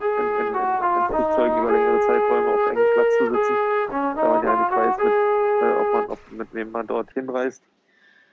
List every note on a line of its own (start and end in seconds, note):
0.00 0.54 G#4
0.54 0.81 F#4
0.81 1.09 F4
1.12 1.67 D#4
1.67 2.74 G#4
2.74 3.30 A#4
3.33 3.88 G#4
3.91 4.15 C#4
4.15 4.43 D#4
4.46 4.71 F4
4.71 4.98 F#4
4.98 6.09 G#4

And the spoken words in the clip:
in, in, in, in Flugzeugen über längere Zeiträume auf engem Platz zu sitzen weil man ja nicht weiß, mit, äh, ob man, ob, mit wem man dorthin reist.